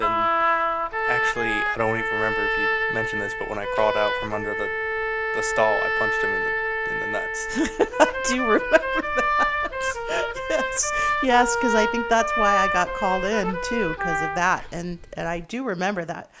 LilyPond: \new Staff \with { instrumentName = "oboe" } { \time 4/4 \tempo 4 = 133 e'2 a'4 gis'4 | a'1 | b'4. a'2~ a'8~ | a'1~ |
a'4. b'8 c''8 d''8 b'8 c''8 | d''4. c''8 ais'4 c''4 | d''4 ais'2 d''4~ | d''8 c''4 b'16 a'16 b'4 g'4 | }